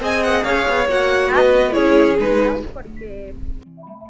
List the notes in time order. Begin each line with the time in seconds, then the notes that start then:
0.00 C4 G#4 D#5 G#5
0.23 F#5
0.43 C#4 C#5 F5
0.68 B3
0.88 A#3 F#4 F#5
1.33 B3 B4 D#5
1.71 C#4 E4 G#4 C#5
2.18 G#3 D#4 B4